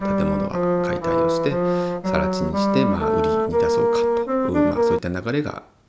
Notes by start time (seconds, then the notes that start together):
0.00 G3
0.51 F3
1.00 E3
1.49 F3
2.02 F#3
2.51 G3
2.98 A3
3.51 A#3
4.26 C4
4.52 D4
4.74 A#3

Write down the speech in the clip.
建物は解体をして更地にしてまあ売りに出そうかと、まあ、そういった流れが、